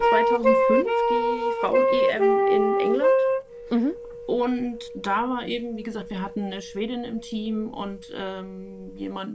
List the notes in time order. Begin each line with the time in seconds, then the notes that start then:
0.00 A#4
0.43 C5
0.84 A#4
1.71 C5
2.16 G4
2.99 C5
3.42 A#4